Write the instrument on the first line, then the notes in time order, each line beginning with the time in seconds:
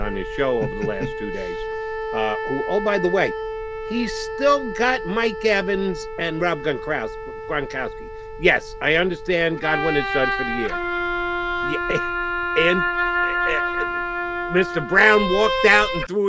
oboe
0.02 A4
9.61 G4
10.69 F4
14.98 C5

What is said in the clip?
on his show over the last two days. Uh, who, oh, by the way, he's still got Mike Evans and Rob Gronkowski. Yes, I understand Godwin is done for the year. Yeah, and uh, Mr. Brown walked out and threw